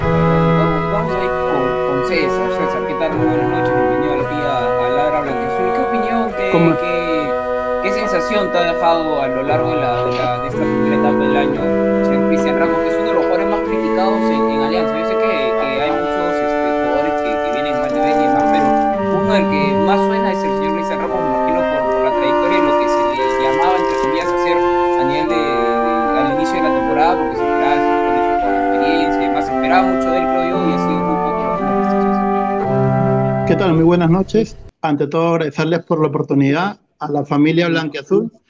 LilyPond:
<<
  \new Staff \with { instrumentName = "flute" } { \time 4/4 \tempo 4 = 57 e''4 dis''4 cis''4 b'4 | dis''4 fis''4 dis''2~ | dis''2 b'4 e''4~ | e''4 cis''4 e''4 fis''4~ |
fis''4 g''4 ais''2 | a''8 ais''2~ ais''8 a''4 | g''2 f''2 | e''4 d''2 e''4 | }
  \new Staff \with { instrumentName = "flute" } { \time 4/4 b'2 ais'4 fis'4 | b'4 cis''4 b'2~ | b'2 fis'4 b'4~ | b'4 a'4 cis''4 d''4~ |
d''1 | dis''4 d''4 c''2 | d''4 c''8 ais'8 a'4 g'4~ | g'4 a'4 g'2 | }
  \new Staff \with { instrumentName = "clarinet" } { \time 4/4 gis'4 fis'2 dis'4 | fis'1~ | fis'2 dis'4 e'4~ | e'2 a'2~ |
a'4 d'4 g'2~ | g'8 c''16 g'16 f'4 g'4 f'4~ | f'8 e'16 d'16 e'4 f'4 d'4 | c'4. b16 a16 b4 g4 | }
  \new Staff \with { instrumentName = "double bass" } { \time 4/4 e4 b4 fis4 b,4 | b4 ais4 b2~ | b4 b,4 a4 g4 | gis4 a2 d'4~ |
d'4 ais8 a8 g2 | c'4 d'4 e'4 f'4 | ais4 c'4 d'4 b4 | c'4 f4 g4 c4 | }
>>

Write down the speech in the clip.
A ver, vamos, vamos, vamos a ir con, César. César, ¿qué tal? Muy buenas noches. Bienvenido aquí a, a Ladra Blanquezul. ¿Qué opinión, qué, qué, qué, sensación te ha dejado a lo largo de, la, de, la, de esta primera etapa del año señor Cristian Ramos, que es uno de los jugadores más criticados en, Alianza. Yo sé que, hay muchos este, jugadores que, vienen en mal nivel y demás, pero uno del que más suena es el señor Cristian Ramos, me imagino, por, la trayectoria y lo que se le llamaba, entre comillas, hacer a nivel de, al inicio de la temporada, porque se esperaba, se supone, es un jugador de experiencia y demás. Se esperaba mucho de él, creo yo, y ha sido muy poco lo que hemos visto, César. ¿Qué tal? Muy buenas noches. Ante todo, agradecerles por la oportunidad a la familia Blanquiazul